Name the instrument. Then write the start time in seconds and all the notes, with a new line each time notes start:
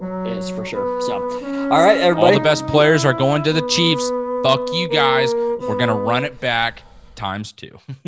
bassoon
0.00 F#3
0.72 B3
1.40 C#4
2.10 D#4
2.80 E4
3.49 B3
4.88 A#3
5.58 B3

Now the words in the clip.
It is for sure. So, all right, everybody. All the best players are going to the Chiefs. Fuck you guys. We're going to run it back times two.